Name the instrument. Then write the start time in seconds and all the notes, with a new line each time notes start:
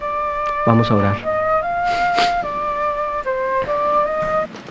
flute
0.00 D5
1.22 D#5
1.61 F5
2.42 D5
3.24 C5
3.66 D5
4.04 D#5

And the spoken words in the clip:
Vamos a orar.